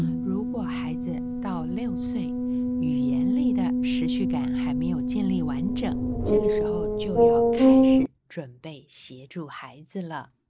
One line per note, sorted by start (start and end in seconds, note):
0.00 6.27 B3
6.27 7.15 G#3
7.15 7.58 A#3
7.58 8.03 C4